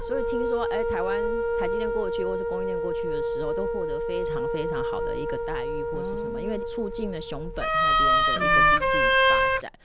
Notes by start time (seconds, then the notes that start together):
0.00 A#4
7.60 D#5
8.39 D5
8.80 C5